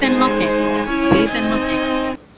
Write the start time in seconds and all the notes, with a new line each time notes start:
0.00 G#3 D#4 C5 G#5
0.85 C#4 E4 C#5
1.27 C4 D#4 D#5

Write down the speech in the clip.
been looking. seen them post We've been looking. about Gabriel's